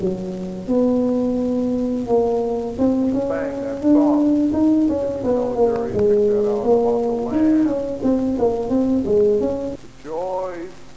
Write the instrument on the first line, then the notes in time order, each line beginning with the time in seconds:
tuba
0.00 F#3
0.67 B3
2.06 A#3
2.78 C4
3.13 C#4
3.81 D4
4.53 D#4
4.88 C#4
5.23 B3
5.55 A#3
5.93 G#3
6.62 A#3
7.31 D#4
7.65 C#4
8.02 C4
8.38 A#3
8.69 C4
9.05 G#3
9.40 C#4